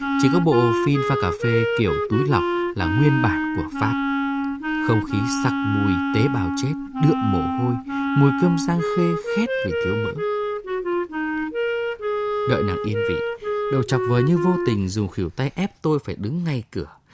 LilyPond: \new Staff \with { instrumentName = "clarinet" } { \time 4/4 \tempo 4 = 130 cis'4 f'4 gis'4 ais'4 | gis'8 fis'8 f'4 dis'2 | cis'2 dis'4 cis'4~ | cis'2. c'4~ |
c'4 cis'2 gis'4 | ais'8 c''8 ais'4 gis'4 fis'8 f'8 | dis'4 ais'4 gis'2 | ais'4 gis'4 fis'4 f'4 | }